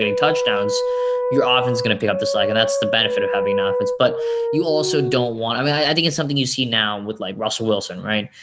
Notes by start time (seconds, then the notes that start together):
0.00 B4
2.03 C#5
2.99 B4
4.00 A#4
4.66 F#4